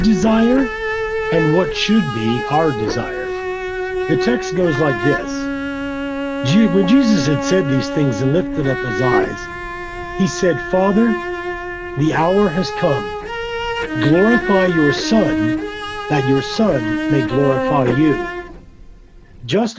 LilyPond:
\new Staff \with { instrumentName = "cello" } { \time 4/4 \tempo 4 = 104 fis'8 gis'8 a'2 gis'4~ | gis'4 fis'2. | f'4 cis'2.~ | cis'2. fis'4 |
f'1~ | f'4 gis'2 ais'4 | dis'8 f'8 fis'8 f'8 dis'4 gis'4~ | gis'4 dis'4 c'4 f'4 | }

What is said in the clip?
desire and what should be our desire. The text goes like this When Jesus had said these things and lifted up his eyes, he said, Father, the hour has come. Glorify your Son, that your Son may glorify you. Just